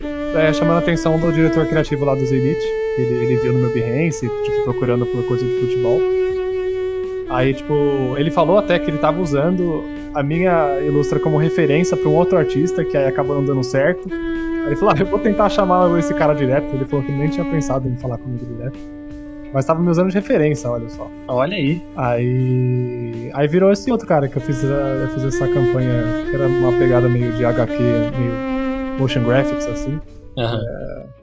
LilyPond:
\new Staff \with { instrumentName = "viola" } { \time 4/4 \tempo 4 = 64 d'4 e'4 a'2~ | a'8 gis'8 fis'2~ fis'8. e'16 | d'2. fis'4~ | fis'2. e'4 |
d'2 cis'4 d'4~ | d'1~ | d'2 dis'4 f'8 dis'8 | f'4 dis'8 d'8 c'4 d'4 | }